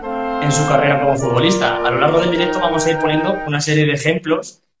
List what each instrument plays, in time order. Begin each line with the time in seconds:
0.00 bassoon A3, clarinet C4, oboe C5, flute F5
1.18 bassoon A#3, clarinet F4, oboe A#4, flute D5
1.78 bassoon A#2
2.33 bassoon D#3, clarinet D#4, flute G5
2.94 bassoon D#4